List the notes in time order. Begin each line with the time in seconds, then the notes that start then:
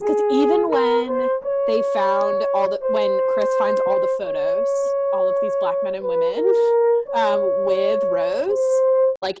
0.01 G#4
0.69 A#4
1.07 C5
1.42 C#5
2.81 C5
4.23 C#5
6.00 B4
6.33 A#4
7.06 C#5
8.48 C5